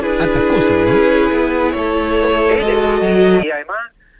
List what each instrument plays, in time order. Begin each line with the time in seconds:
0.00 cello D4, viola E4, violin G#4 B4
0.87 cello C#4
1.31 cello B3
1.71 cello A3, violin A4 C#5
2.59 cello G#3, viola F#4, violin D#5
3.01 cello F#3